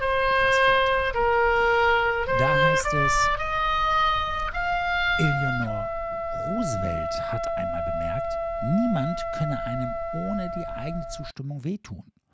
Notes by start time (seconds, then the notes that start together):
0.00 C5
1.14 A#4
2.26 C5
2.84 D5
3.38 D#5
4.53 F5
5.66 E5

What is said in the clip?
etwas vortragen. Da heißt es, Eleanor Roosevelt hat einmal bemerkt, niemand könne einem ohne die eigene Zustimmung wehtun.